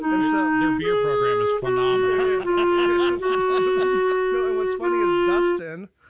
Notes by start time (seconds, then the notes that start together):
0.00 D#4
0.80 G#4
1.61 F#4
2.43 F4
3.19 F#4
4.79 F4